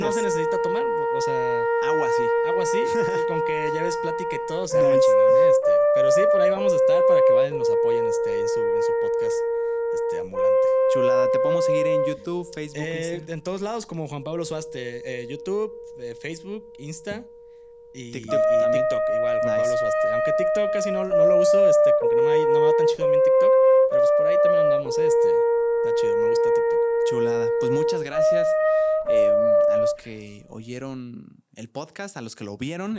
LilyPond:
\new Staff \with { instrumentName = "horn" } { \time 4/4 \tempo 4 = 64 ais'1~ | ais'4 c''4 d''4 c''4 | ais'2. c''4~ | c''4 ais'2.~ |
ais'2.~ ais'8 dis''8~ | dis''2~ dis''8 d''4 ais'8~ | ais'8 c''4 d''4 ais'4.~ | ais'2 dis''4 d''4 | }